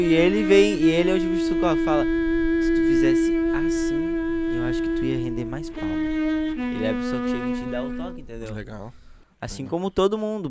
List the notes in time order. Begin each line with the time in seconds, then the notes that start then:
0.00 D#4
0.80 E4
5.76 D#4
6.56 B3